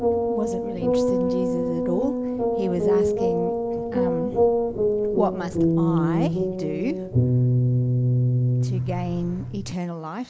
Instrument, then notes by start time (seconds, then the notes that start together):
tuba
0.00 A#3
0.81 B3
2.38 A#3
2.78 G#3
3.16 A#3
3.93 B3
4.34 A#3
4.76 G#3
5.12 F#3
5.54 E3
6.33 F#3
7.14 B2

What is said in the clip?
wasn't really interested in Jesus at all. He was asking, um, What must I do to gain eternal life?